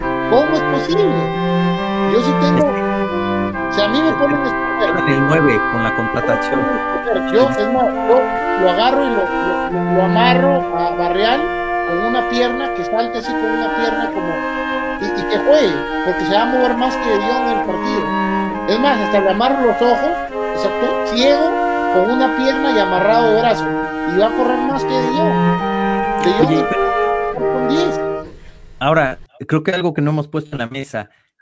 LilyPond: <<
  \new Staff \with { instrumentName = "flute" } { \time 4/4 \tempo 4 = 68 c''2 d''2 | c''2. d''4 | e''4 f''4 g''4 f''4~ | f''2. g''4 |
gis''2 g''4 gis''8 g''8 | ais''4 gis''4 f''4 dis''4 | f''4 g''2~ g''8 gis''8 | ais''4 g''4 f''4 dis''4 | }
  \new Staff \with { instrumentName = "oboe" } { \time 4/4 g'4 c''2 b'4 | g'1~ | g'4 a'4 ais'4 a'4 | d''2. ais'4 |
c''4 ais'2 c''4 | cis''4 c''4 gis'4 c''4 | ais'1 | dis''2 d''4 ais'4 | }
  \new Staff \with { instrumentName = "saxophone" } { \time 4/4 e'8 f'8 g'4. a'8 g'8 f'8 | e'2. d'4 | c'4. f'4 e'8 f'4~ | f'2. dis'4~ |
dis'4 f'4 dis'2~ | dis'2 cis'4 gis'4 | f'4 dis'2~ dis'8 f'8 | g'8 gis'8 ais'4 gis'16 g'16 gis'8 g'4 | }
  \new Staff \with { instrumentName = "cello" } { \time 4/4 c8 d8 e8 f8 g8 f8 g8 g,8 | c2. b4 | c'4 a8 d'8 ais8 c'8 f4 | ais2. dis'8 d'8 |
c'4 d'4 dis'8 d'8 c'8 ais8 | gis8 g8 gis4 cis'4 c'4 | d'4 dis'4 dis4 dis'4 | dis8 f8 g8 gis8 ais4 dis4 | }
>>